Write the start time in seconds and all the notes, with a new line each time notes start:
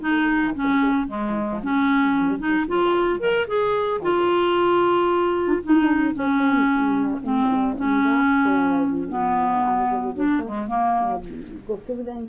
0.00 D#4
0.54 C#4
1.07 G#3
1.62 C#4
2.39 D#4
2.67 F4
3.19 A#4
3.47 G#4
4.01 F4
5.63 D#4
6.14 C#4
7.22 C4
7.76 C#4
9.08 B3
10.15 D4
10.44 G#3
10.67 A#3